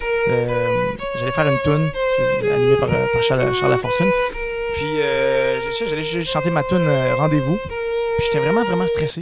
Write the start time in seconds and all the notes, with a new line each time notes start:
0.00 A#4
0.48 B4
0.98 C#5
1.93 C5
2.41 G#4
2.87 A#4
3.37 F#4
3.83 B4
4.32 A#4
6.25 C5
7.69 A#4